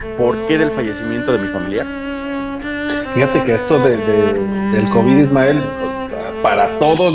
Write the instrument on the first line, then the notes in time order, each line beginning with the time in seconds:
cello
0.01 A3
0.85 D4
1.74 C#4
2.62 D4
3.04 C4
3.49 B3
3.91 A3
4.36 G3
5.23 C4
6.10 A3